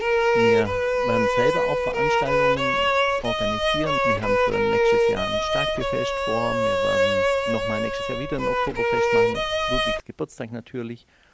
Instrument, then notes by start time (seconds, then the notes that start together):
violin
0.00 A#4
0.65 B4
1.93 A#4
2.26 B4
2.56 C#5
3.24 D#5
3.86 C#5
4.22 B4
4.51 A#4
5.15 D#5
5.79 C#5
8.38 B4
8.75 A#4
9.34 D#5